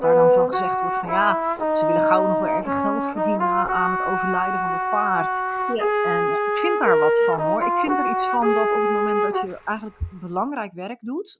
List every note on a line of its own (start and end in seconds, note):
0.00 0.52 B3
0.52 1.04 F#4
1.08 1.59 E4
1.59 2.64 D#4
2.64 3.15 C#4
3.15 3.39 D#4
3.39 3.66 F4
3.67 5.78 F#4
5.80 6.83 G#4
6.83 7.36 A#4
7.38 7.60 D#4
7.60 7.86 F4
7.88 8.40 F#4
8.42 9.33 G#4
9.33 9.46 F#4